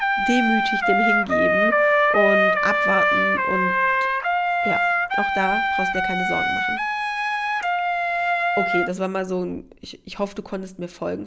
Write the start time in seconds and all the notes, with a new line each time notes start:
0.00 G5
0.81 F5
1.29 D#5
1.71 D5
2.13 D#5
2.55 D5
3.37 C5
4.23 F5
5.10 G5
5.94 F#5
6.77 G#5
7.62 F5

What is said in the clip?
demütig dem hingeben und abwarten und ja, auch da brauchst du dir keine Sorgen machen. Okay, das war mal so ein, ich, ich hoffe, du konntest mir folgen.